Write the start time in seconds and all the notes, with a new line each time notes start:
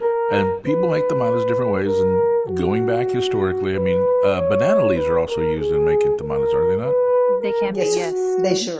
0.00 A#4
0.65 B4
1.85 A#4
2.47 F#4
3.73 B4
4.35 C#5
4.95 B4
5.27 A#4
5.57 G#4
6.20 A#4
6.81 B4
7.41 A#4
7.73 G#4
8.00 F#4